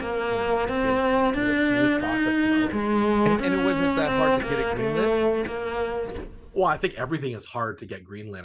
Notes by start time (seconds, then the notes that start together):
0.00 A#3
0.68 C4
1.34 D4
2.00 D#4
2.71 G#3
3.39 C#4
4.05 C4
4.42 A#3
4.76 A3
5.46 A#3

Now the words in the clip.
you know, it's been it was a smooth process developing it. And and it wasn't that hard to get it greenlit? Well, I think everything is hard to get greenlit.